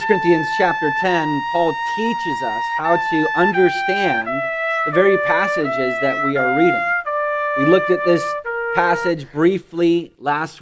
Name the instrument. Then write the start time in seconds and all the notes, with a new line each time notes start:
trumpet
0.00 A5
1.05 A#5
2.83 A5
3.53 G5
4.25 E5
4.92 D5
5.63 E5
6.35 F5
7.05 D5
8.44 A#4